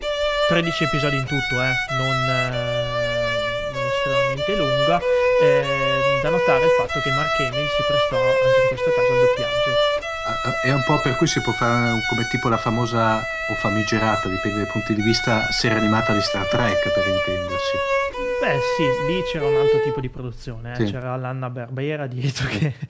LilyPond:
\new Staff \with { instrumentName = "violin" } { \time 4/4 \tempo 4 = 96 d''4 e''4 fis''4 e''4 | d''2 cis''4 d''4 | b'4 cis''4 b'4 e''4 | d''4 c''4 b'4 d''4 |
e''2 fis''2 | e''1 | fis''4 e''4 d''2 | cis''4 b'2 a'4 | }